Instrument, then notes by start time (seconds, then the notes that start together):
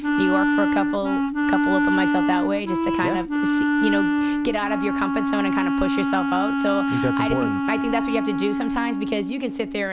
clarinet
0.00 D4
0.99 C#4
1.32 D4
2.62 E4
3.27 D4
4.60 C#4